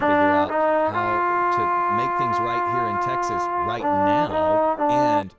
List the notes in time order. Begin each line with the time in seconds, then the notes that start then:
0.00 D4
0.48 D#4
0.93 F4
3.81 D4
4.30 D#4
4.77 D4